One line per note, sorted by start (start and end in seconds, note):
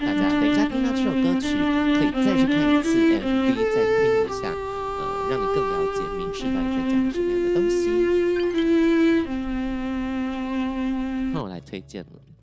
0.00 0.70 D4
0.70 1.41 C4
1.42 2.12 D4
2.12 2.47 C4
2.47 2.82 D4
2.83 3.19 E4
3.21 3.56 C4
3.56 4.27 A4
4.27 6.40 G4
6.40 7.11 C4
7.14 8.54 F4
8.54 9.25 E4
9.25 11.39 C4